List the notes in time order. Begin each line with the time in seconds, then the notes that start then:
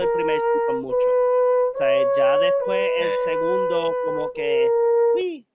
0.00 A#4
0.88 B4
1.74 C#5
2.60 B4
4.35 A#4